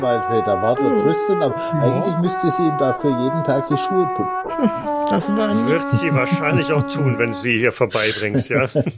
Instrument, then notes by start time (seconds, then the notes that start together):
trombone
0.00 F#4
0.75 G#4
1.48 E4
2.24 F#4
2.99 E4
3.70 F#4
4.47 E4
4.83 D4
5.22 C#4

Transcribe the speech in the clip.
Waldväter? War der Tristan, aber eigentlich müsste sie ihm dafür jeden Tag die Schuhe putzen. Das war nicht, Wird sie wahrscheinlich auch tun, wenn du sie hier vorbeibringst, ja.